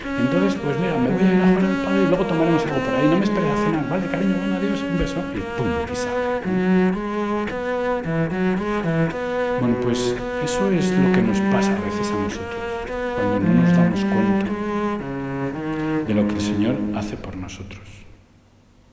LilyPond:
\new Staff \with { instrumentName = "cello" } { \time 4/4 \tempo 4 = 112 cis'4 ais4 fis4 cis'4 | ais4 c'4 gis4 cis'4~ | cis'2 ais4 b4 | fis4 gis4 b4 e8 fis8 |
gis8 e8 b4 b,4 b4 | fis4 g4 gis4 ais4 | b4 f4 g4 gis4 | cis4 dis4 gis,2 | }